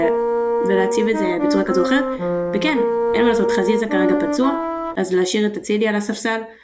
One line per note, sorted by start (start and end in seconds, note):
0.00 1.10 A#3
1.12 1.37 D#4
1.37 1.65 D4
1.66 2.17 C4
2.17 2.72 F3
2.73 3.83 A#3
3.88 4.40 D4
4.40 4.95 E4